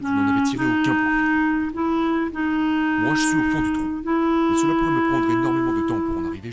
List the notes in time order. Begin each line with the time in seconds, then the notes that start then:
0.00 C#4
0.55 D#4
1.73 E4
2.32 D#4
4.02 E4